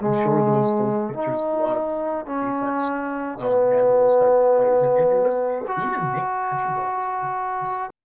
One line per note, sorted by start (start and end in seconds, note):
0.00 1.13 G#3
1.13 2.25 D#4
2.25 3.38 C#4
3.38 5.64 B3
5.68 7.90 F#4